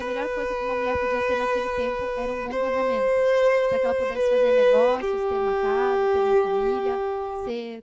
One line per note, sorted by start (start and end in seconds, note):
0.00 2.48 B4
2.51 4.15 C5
4.15 4.98 B4
5.01 7.50 G4